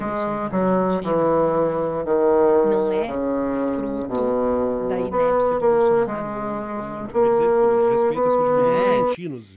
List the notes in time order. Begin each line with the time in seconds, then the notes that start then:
0.00 G#3
0.51 F#3
1.03 E3
2.04 D#3
3.06 C#3
4.07 B2
5.10 B3
5.60 A#3
6.06 G#3
7.13 A#3
8.14 B3